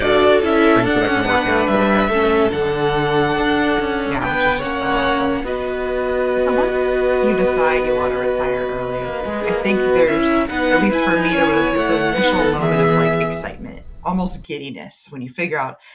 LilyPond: <<
  \new Staff \with { instrumentName = "violin" } { \time 4/4 \tempo 4 = 143 d''4 e''4 fis''2 | e''2 fis''2~ | fis''2 g''4 fis''4~ | fis''4 dis''2.~ |
dis''1~ | dis''1 | e''4 fis''4 gis''2 | fis''2 e''2 | }
  \new Staff \with { instrumentName = "violin" } { \time 4/4 a'2. b'4~ | b'4 a'2.~ | a'2 b'4 cis''4~ | cis''4 b'2.~ |
b'1~ | b'1~ | b'8 ais'8 b'2 cis''4~ | cis''4 b'8 a'8 gis'2 | }
  \new Staff \with { instrumentName = "viola" } { \time 4/4 fis'4 e'4 d'2~ | d'4 cis'4 d'2~ | d'2. cis'4~ | cis'4 fis'2.~ |
fis'1~ | fis'2 gis'4 fis'4 | e'4 dis'4 e'2~ | e'4 dis'4 b2 | }
  \new Staff \with { instrumentName = "cello" } { \time 4/4 d'4 cis'4 d'8 cis'8 b8 a8 | g4 a4 d2 | d'4 cis'4 b4 ais4~ | ais4 b2.~ |
b1~ | b4. ais8 gis8 ais8 b4 | cis'4 b4 e'8 dis'8 cis'8 b8 | a4 b4 e2 | }
>>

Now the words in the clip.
uh, things that I've been working on for the past 15 months. Yeah, which is just so awesome. So once you decide you want to retire early, I think there's at least for me there was this initial moment of like excitement almost giddiness when you figure out